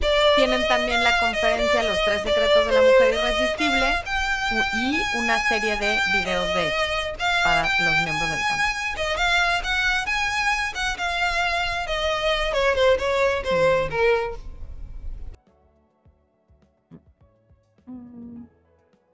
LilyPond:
\new Staff \with { instrumentName = "violin" } { \time 4/4 \tempo 4 = 134 d''4 dis''4 f''4 dis''8 d''8 | dis''4 d''4 c''4 dis''4 | f''4 g''2 gis''4~ | gis''4 g''4 dis''2 |
f''4 g''4 gis''2 | dis''8 f''4 fis''4 gis''4. | fis''8 f''2 dis''4. | cis''8 c''8 cis''4 c''4 ais'4 | }